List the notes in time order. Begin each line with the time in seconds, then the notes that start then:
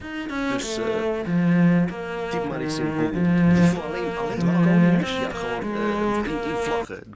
0.00 D#4
0.29 C#4
0.62 A3
1.26 F3
1.89 A#3
2.51 D#3
3.14 F3
3.75 A#3
4.37 F3
5.01 C4
5.30 A#3
5.62 G#3
6.26 A#3